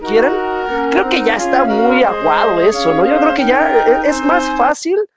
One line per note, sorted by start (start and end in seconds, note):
0.00 0.67 D#4
0.00 0.69 F#4
0.00 1.36 A#4
0.00 1.36 F#5
0.67 1.01 A#3
0.67 1.02 C#4
1.01 1.35 C4
1.01 1.36 D#4
1.36 2.03 C#4
1.36 1.67 F4
1.36 1.68 G#4
1.36 2.03 F5
1.67 2.00 F#4
1.67 2.01 A#4
2.01 2.71 G#3
2.01 3.37 G#4
2.01 2.69 C5
2.01 2.70 D#5
2.70 3.71 C#4
2.70 3.03 C#5
2.70 3.37 F5
3.05 3.39 C5
3.37 4.71 D#4
3.37 4.05 A#4
3.37 4.04 G5
3.71 4.04 D#4
4.05 4.72 C4
4.05 4.72 C5
4.05 4.72 G#5